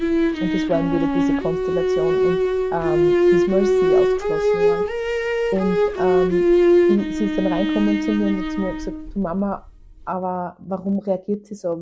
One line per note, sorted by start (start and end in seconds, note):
0.00 0.34 E4
0.34 0.69 D#4
0.71 1.40 C#4
1.40 2.80 F#4
2.82 3.49 F4
3.49 4.18 F#4
4.20 4.88 G#4
4.88 5.58 A#4
5.58 5.93 G#4
5.95 6.29 F#4
6.29 6.97 F4
6.97 9.06 D#4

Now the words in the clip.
und es war eben wieder diese Konstellation und ähm, diesmal ist sie ausgeschlossen worden. Und ähm, ich, sie ist dann reinkommen zu mir und hat zu mir gesagt, du Mama, aber warum reagiert sie so?